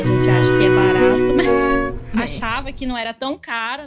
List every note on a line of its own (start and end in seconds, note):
0.00 0.98 B2
0.00 1.42 D#4
0.00 1.93 F#4
0.00 1.43 B4
0.98 1.44 B3
1.42 1.91 A#3
1.42 1.89 C#4
1.42 1.91 C#5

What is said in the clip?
A gente Não. acha que é barato, mas É. achava que não era tão caro.